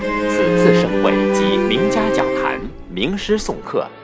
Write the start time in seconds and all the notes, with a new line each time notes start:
0.00 G#3 D#4 C5
0.44 F3 G#4
0.85 G3 D4 G4 B4
1.32 D#4
1.52 F4
1.71 C3 D#4 C5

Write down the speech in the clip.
此次盛会集名家讲坛、名师送课、